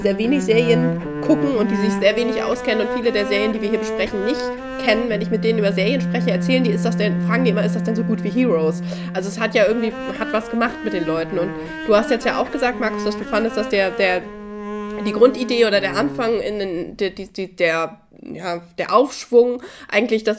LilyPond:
\new Staff \with { instrumentName = "cello" } { \time 4/4 \tempo 4 = 118 g8 fis8 e4 d4 g4 | a4 b4 c'4 a4 | b4 c'4 f2~ | f1~ |
f2. ais8 c'8 | d'8 ais8 dis'4 dis4 dis'8 d'8 | c'8 ais8 gis4 cis'8 c'8 ais4 | gis2. cis4 | }